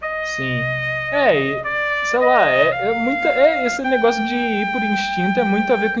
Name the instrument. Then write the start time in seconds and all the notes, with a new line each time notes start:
trumpet
0.01 D#5
1.63 D5
2.20 D#5
2.71 F5
3.83 G5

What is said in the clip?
Sim. É, e, sei lá, é, é muita. É, esse negócio de ir por instinto é muito a ver com